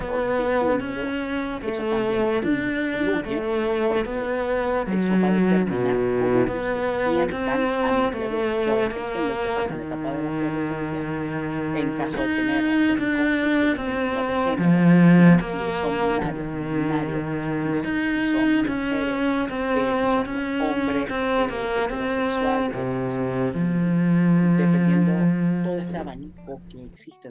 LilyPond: \new Staff \with { instrumentName = "cello" } { \time 4/4 \tempo 4 = 74 b4 cis'4 a4 d'4 | a4 b4 fis4 b,4 | b4 c'4 a4 ais4 | dis2. dis'4 |
d'4 c'4 f4 ais4 | dis2 dis'4 cis'4 | c'4 cis'4 c'8 ais8 c'4 | c4 f2. | }